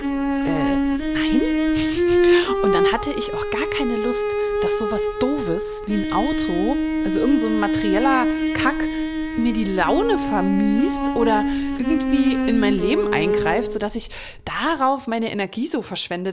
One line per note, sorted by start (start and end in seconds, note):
0.00 0.98 C#4
0.98 1.95 D#4
1.95 2.45 F4
2.45 2.94 G4
2.95 5.88 G#4
5.88 9.82 D#4
9.84 11.81 C#4
11.81 12.77 C4
12.77 13.76 G#3